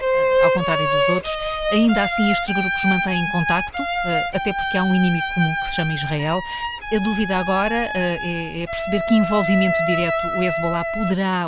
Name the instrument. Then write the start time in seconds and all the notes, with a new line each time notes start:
violin
0.00 C5
0.58 C#5
1.23 D#5
1.88 F5
2.47 G5
3.07 G#5
3.73 F5
4.32 G5
6.17 A#5
6.81 G#5
8.66 E5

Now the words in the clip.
eh, ao contrário dos outros. Ainda assim, estes grupos mantêm contacto, eh, até porque há um inimigo comum que se chama Israel. A dúvida agora eh, é, é perceber que envolvimento direto o Hezbollah poderá